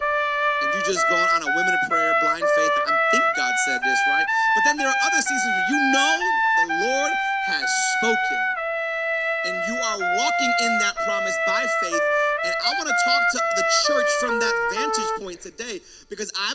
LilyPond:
\new Staff \with { instrumentName = "trumpet" } { \time 4/4 \tempo 4 = 126 d''2 e''4 fis''4 | e''4 d''4 e''4 fis''4 | g''4 a''4 g''4 fis''4 | g''4 a''4 g''2 |
fis''2 e''2~ | e''4 f''2 e''4~ | e''4 d''4 e''8 f''16 g''16 f''4 | e''4 d''4 ais'4 a'4 | }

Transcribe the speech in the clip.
And you just going on a women of prayer, blind faith. Like, I think God said this, right? But then there are other seasons where you know the Lord has spoken. And you are walking in that promise by faith. And I want to talk to the church from that vantage point today because I